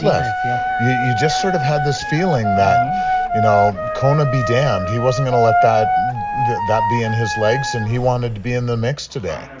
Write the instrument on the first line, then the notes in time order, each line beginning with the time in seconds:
flute
0.00 F#5
1.97 G#5
2.16 F#5
2.42 F5
2.84 F#5
3.28 F5
3.73 D#5
5.28 F5
5.67 F#5
6.13 G#5
6.57 A#5
7.03 G#5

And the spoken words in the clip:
Ditlev, yeah. You you just sort of had this feeling that you know, Kona be damned. He wasn't going to let that th- that be in his legs, and he wanted to be in the mix today.